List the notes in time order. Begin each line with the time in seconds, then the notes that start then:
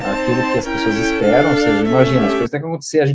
0.00 C4 D#4 C5 A5
0.62 C#4 E4 A#4 G5
0.93 A4
1.22 D4 F5
1.84 A3 C#4 E5
2.16 G4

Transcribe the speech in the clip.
Aquilo que as pessoas esperam, ou seja, imagina, as coisas têm que acontecer, a gente